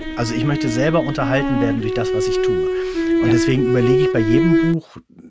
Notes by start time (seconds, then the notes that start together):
0.00 D#4
1.19 C#4
1.79 F#4
2.94 E4
3.55 F#4
4.14 E4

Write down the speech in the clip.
Also ich möchte selber unterhalten werden durch das, was ich tue. Und ja. deswegen überlege ich bei jedem Buch